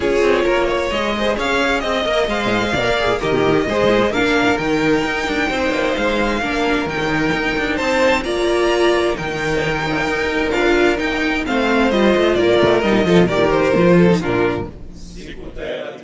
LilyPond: <<
  \new Staff \with { instrumentName = "violin" } { \time 4/4 \tempo 4 = 131 cis''2 dis''4 f''4 | dis''4 f''2 dis''4~ | dis''4 f''4 g''2~ | g''4 f''2 g''4~ |
g''4 a''4 ais''2 | g''2. f''4 | g''4 f''4 dis''4 d''4 | dis''4 d''8 c''4. ais'4 | }
  \new Staff \with { instrumentName = "violin" } { \time 4/4 gis'4 ais'8 cis''4 c''8 cis''4 | dis''2 d''4 ais'4 | c''4 ais'2. | c''2 ais'2~ |
ais'4 c''4 d''2 | ais'1~ | ais'4 c''2 ais'4~ | ais'8 a'8 ais'4. a'8 f'4 | }
  \new Staff \with { instrumentName = "viola" } { \time 4/4 f'2 gis'2~ | gis'8 ais'8 c''4 ais'8 gis'8 g'4 | gis'4 d'4 dis'2~ | dis'2 d'4 dis'4~ |
dis'2 f'2 | dis'2. f'4 | dis'4 c'4 f'2 | dis'8 f'8 g'4 f'8. dis'16 d'4 | }
  \new Staff \with { instrumentName = "cello" } { \time 4/4 cis'8 c'8 ais4 gis4 cis'4 | c'8 ais8 gis4 ais4 dis4 | gis4 ais4 dis4 dis'8 d'8 | c'8 ais8 gis4 ais4 dis4 |
dis'8 d'8 c'4 ais2 | dis2 dis'4 d'4 | dis'4 a4 g8 a8 ais8 a8 | g8 f8 dis4 f4 ais,4 | }
>>